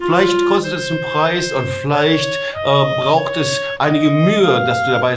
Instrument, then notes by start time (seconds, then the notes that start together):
clarinet
0.00 F4
0.62 C5
1.92 C#5
2.53 D#5
3.15 C#5
3.80 D#5
4.42 F5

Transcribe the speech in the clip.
Vielleicht kostet es einen Preis und vielleicht äh, braucht es einige Mühe, dass du dabei